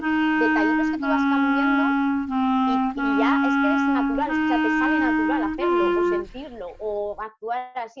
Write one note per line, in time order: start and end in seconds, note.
0.00 0.98 D#4
0.98 2.27 C#4
2.27 2.93 C4
2.94 4.25 C#4
4.25 5.56 D#4
5.57 6.23 F4